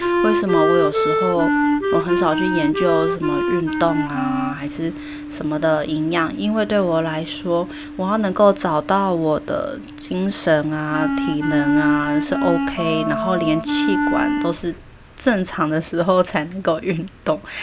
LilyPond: \new Staff \with { instrumentName = "clarinet" } { \time 4/4 \tempo 4 = 132 f'4 g'4 a'4 d'4 | g'8 f'8 dis'4 g'4 f'4 | dis'8 d'8 c'4 d'2~ | d'1~ |
d'1~ | d'1 | cis'4 d'2 cis'4 | a2 d'2 | }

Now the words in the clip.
为什么我有时候。我很少去研究什么运动啊，还是什么的营养，因为对我来说，我要能够找到我的精神啊、体能啊是 OK，然后连气管都是 正常的时候才能够运动，